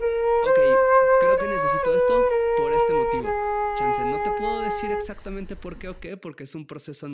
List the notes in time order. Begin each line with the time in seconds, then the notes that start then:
0.00 A#4
0.45 C5
1.37 C#5
1.83 B4
2.30 A#4
3.23 G#4